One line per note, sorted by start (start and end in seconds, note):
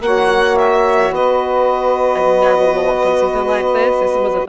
0.00 1.10 A#3
0.00 4.46 F#4
0.00 1.14 C#5
0.00 0.58 F#5
0.58 1.14 E5
1.10 4.43 B3
1.10 4.46 B4
1.10 4.46 D#5